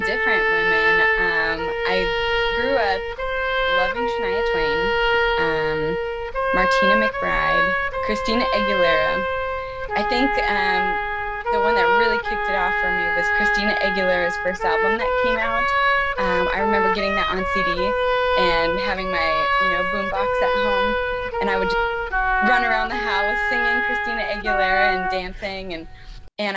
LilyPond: \new Staff \with { instrumentName = "oboe" } { \time 4/4 \tempo 4 = 76 a'2 ais'2 | c''4 ais'2. | c''4 cis''4 c''2~ | c''8 gis'2 ais'4 gis'8~ |
gis'2~ gis'8 a'8 b'8 cis''8~ | cis''8 b'8 a'8 dis''8 cis''8 b'4. | cis''4. b'4. ais'4 | fis'4 gis'2 fis'4 | }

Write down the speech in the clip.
different women. Um, I grew up loving Shania Twain, um, Martina McBride, Christina Aguilera. I think um, the one that really kicked it off for me was Christina Aguilera's first album that came out. Um, I remember getting that on CD and having my you know boombox at home and i would just run around the house singing christina aguilera and dancing and and